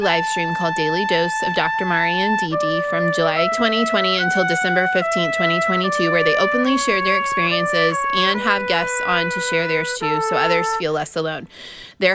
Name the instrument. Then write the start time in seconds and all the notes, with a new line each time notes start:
trumpet
0.00 A5
2.51 D5
3.34 E5
4.18 F#5
5.00 E5
5.83 D5
6.65 C#5
7.50 D5
7.91 C#5
8.33 B4
10.01 A4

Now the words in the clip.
live stream called Daily Dose of Dr. Mari and Dee Dee from July 2020 until December 15, 2022, where they openly shared their experiences and have guests on to share theirs too so others feel less alone. They're